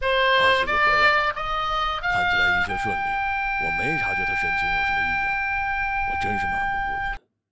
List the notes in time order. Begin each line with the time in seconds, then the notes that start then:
0.01 C5
0.66 D5
1.35 D#5
2.02 F5
2.68 G5